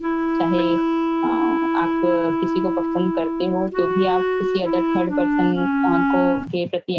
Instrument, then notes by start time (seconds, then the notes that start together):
clarinet
0.00 E4
3.71 F#4
4.62 E4
5.08 D4
5.53 C#4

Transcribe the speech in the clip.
चाहे आप किसी को पसंद करते हो तो भी आप किसी अदर थर्ड पर्सन को के प्रति